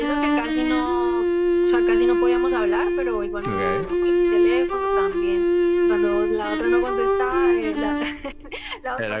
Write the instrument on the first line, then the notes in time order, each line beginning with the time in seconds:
viola
0.00 D4
0.43 D#4
0.85 F4
3.41 G4
3.89 F4
4.69 G4
5.13 F4
6.44 D#4
6.63 F4
6.86 G4
7.31 F4
7.62 D#4
7.74 D4